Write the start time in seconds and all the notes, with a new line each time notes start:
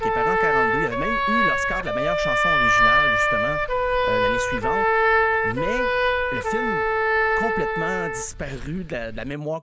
0.00 A4
0.90 C#5
1.85 D5
3.68 B4
4.61 A4
5.56 B4
6.44 A4